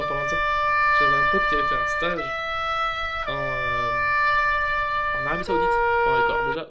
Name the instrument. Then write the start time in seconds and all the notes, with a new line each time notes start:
oboe
0.00 D5
2.16 E5
3.25 D5
5.47 A#4